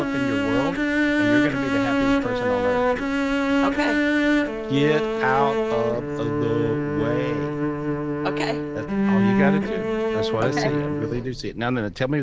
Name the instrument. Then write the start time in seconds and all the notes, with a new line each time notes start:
cello
0.00 C#4
0.76 D4
1.52 C#4
2.22 B3
2.99 C#4
3.75 D4
4.46 A3
5.95 D3
8.88 G3
9.65 A3
10.39 D3